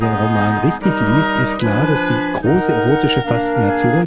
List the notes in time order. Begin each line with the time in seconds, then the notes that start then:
0.00 G#3 B3 D#4 G#4
0.80 G3 D#4 A#4 D#5
1.58 F3 D4 B4 G#5
2.39 D#3 D#4
2.45 A#4 F#5
3.23 A#3 D4 F5
3.68 G#4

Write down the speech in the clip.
den Roman richtig liest, ist klar, dass die große erotische Faszination,